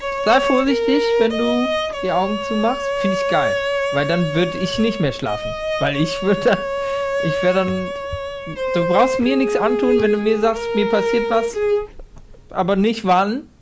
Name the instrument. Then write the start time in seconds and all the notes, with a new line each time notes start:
violin
0.00 C#5
0.66 A#4
1.30 D#5
1.92 C#5
5.26 D#5
5.92 C#5
8.55 C5
9.23 G#4
10.53 A#4
11.53 G#4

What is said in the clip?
sei vorsichtig, wenn du die Augen zumachst. Finde ich geil. Weil dann würde ich nicht mehr schlafen. Weil ich würde dann, ich wäre dann, du brauchst mir nichts antun, wenn du mir sagst, mir passiert was, aber nicht wann,